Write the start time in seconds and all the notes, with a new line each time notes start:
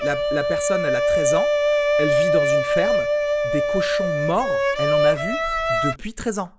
0.00 D5
4.39 C#5
4.76 D5
5.16 E5